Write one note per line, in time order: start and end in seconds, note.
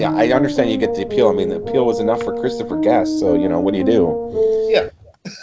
0.00 0.27 D#4
0.29 0.56 D4
0.56 0.81 C4
0.81 1.08 A#3
1.08 1.62 G#3
1.65 2.70 A#3
2.70 3.24 D#4
3.26 3.79 D4
3.79 4.05 C4
4.05 4.32 A#3
4.33 4.87 A3